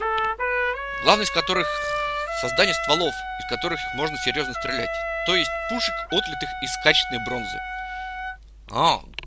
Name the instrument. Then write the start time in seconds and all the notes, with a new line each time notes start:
trumpet
0.00 A4
0.38 B4
0.74 C#5
1.53 D5
2.26 E5
3.04 F#5
4.54 E5
6.09 F#5